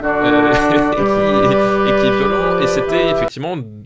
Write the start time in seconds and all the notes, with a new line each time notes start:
0.00 D3 D4 F#4 D5
0.95 G3 G4 B4
2.37 F3
2.86 E3 E5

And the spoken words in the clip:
euh, et qui est violent. Et c'était effectivement